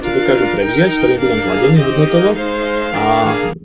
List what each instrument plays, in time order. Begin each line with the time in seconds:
0.00 cello D4, viola F4, violin A#4 F5
0.60 cello D#4, viola D#4, violin G5
1.16 cello A#3, viola D4, violin F5
1.44 violin G#4
1.75 cello C4, viola D#4, violin G4 D#5
2.07 cello A#3
2.35 cello G#3, violin C5 F5
2.91 cello A#3, viola D4, violin A#4
3.26 violin G#4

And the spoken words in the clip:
to dokážu prevziať, s ktorými budem zladený hodnotovo a